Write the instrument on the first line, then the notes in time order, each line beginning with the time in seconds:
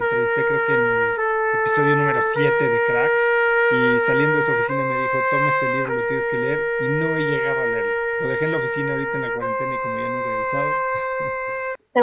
trumpet
0.00 A#4
1.17 A4
2.35 A#4
4.68 C5
5.88 A#4
9.41 C5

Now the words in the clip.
entrevisté creo que en el episodio número 7 de Cracks. Y saliendo de su oficina me dijo, toma este libro, lo tienes que leer. Y no he llegado a leerlo. Lo dejé en la oficina ahorita en la cuarentena y como ya no he regresado. Te